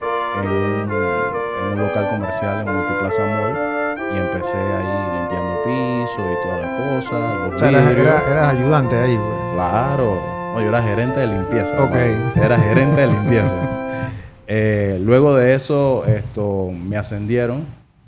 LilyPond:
<<
  \new Staff \with { instrumentName = "trumpet" } { \time 4/4 \tempo 4 = 136 d''4 dis''4 f''4 d''4 | g''4 a''8 g''8 f''4 e''4 | f''4 g''4 a''2 | ais''2 a''4 g''4 |
f''4 e''4 f''4 g''4 | a''1~ | a''4. g''8 f''4 g''4 | a''4 g''2. | }
  \new Staff \with { instrumentName = "horn" } { \time 4/4 ais'2 c''4 ais'8 c''8 | d''4 e''4 a'8 b'8 cis''4 | d''4 c''2 d''4~ | d''2 c''4. ais'8 |
a'8 b'8 c''2.~ | c''1~ | c''4 e''4 d''4 c''8 ais'8 | a'4 d''4 c''2 | }
  \new Staff \with { instrumentName = "trombone" } { \time 4/4 f'4 g'4 f'2 | gis'8 d'8 e'4 f'4 a'4~ | a'4 g'4 f'2~ | f'2. e'4 |
f'4 g'4 f'4. e'8 | f'1~ | f'4 a'2 g'4 | f'2 e'2 | }
  \new Staff \with { instrumentName = "tuba" } { \time 4/4 ais4 g4 a4 ais4 | b4 cis'4 d'4 a4 | d'4 e'4 f'8 e'8 d'8 c'8 | ais8 a8 ais4 a8 ais8 c'4 |
d'4 c'8 ais8 a4 c'4 | f1 | f'4 cis'4 d'4 e'4 | f'4 ais4 c'2 | }
>>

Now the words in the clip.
en un, en un local comercial en Multiplaza Mall y empecé ahí limpiando pisos y toda la cosa, los O sea, eras, ayudante ahí, güey. Claro. No, yo era gerente de limpieza. Ok. hermano. Era gerente de limpieza. Eh, luego de eso, esto, me ascendieron.